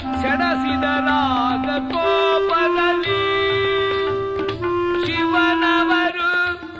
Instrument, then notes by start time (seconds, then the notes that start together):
clarinet
0.02 C4
2.02 G4
2.55 F4
3.04 G4
4.58 F4
5.11 E4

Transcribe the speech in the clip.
ಸೆಡಸಿದರಾಗ ಕೋಪದಲ್ಲಿ. ಶಿವನವರು